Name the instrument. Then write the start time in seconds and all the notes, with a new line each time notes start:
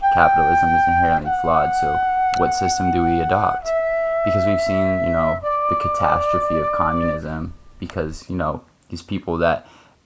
flute
0.00 G5
1.24 F#5
3.62 E5
5.41 D5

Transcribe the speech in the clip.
Capitalism is inherently flawed. So, what system do we adopt? Because we've seen, you know, the catastrophe of communism because, you know, these people that